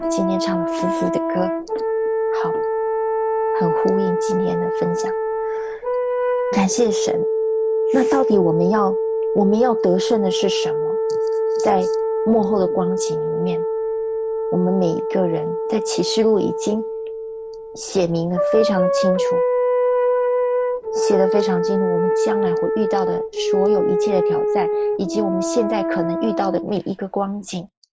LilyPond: \new Staff \with { instrumentName = "horn" } { \time 4/4 \tempo 4 = 72 e'2 a'2~ | a'2. b'4 | a'1~ | a'1~ |
a'1~ | a'2 d''8 cis''8 b'4~ | b'4 a'2. | gis'2 e'2 | }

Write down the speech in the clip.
今天唱的福福的歌，好，很呼应今天的分享。感谢神。那到底我们要我们要得胜的是什么？在幕后的光景里面，我们每一个人在启示录已经写明的非常的清楚，写的非常清楚。我们将来会遇到的所有一切的挑战，以及我们现在可能遇到的每一个光景，